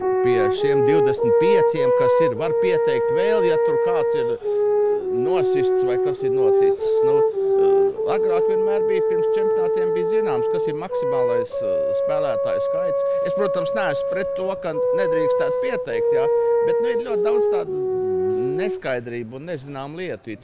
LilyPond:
\new Staff \with { instrumentName = "horn" } { \time 4/4 \tempo 4 = 102 fis'4 gis'4 ais'4 b'4 | ais'2.~ ais'8 gis'8~ | gis'8 fis'2 g'4 a'8~ | a'8 g'4 a'2~ a'8~ |
a'2~ a'8 b'4 cis''8~ | cis''1~ | cis''4 b'2 ais'4~ | ais'4 gis'4 fis'2 | }